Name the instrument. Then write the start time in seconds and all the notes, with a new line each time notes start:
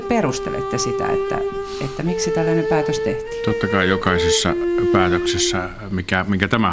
viola
0.00 G4
2.06 A4
3.26 A#4
4.03 A4
4.46 F4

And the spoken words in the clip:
perustelette sitä, että, että miksi tällainen päätös tehtiin? Totta kai jokaisessa päätöksessä, mikä, minkä tämä